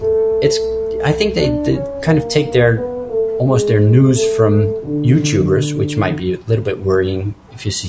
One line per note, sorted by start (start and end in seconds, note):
0.00 1.38 A3
1.39 1.73 D4
1.73 2.05 C#4
2.05 2.74 A#3
2.76 3.09 B3
3.09 3.43 A3
3.45 4.14 G#3
4.14 4.83 A3
4.84 6.20 D3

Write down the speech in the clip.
it's. I think they, they kind of take their almost their news from YouTubers, which might be a little bit worrying if you see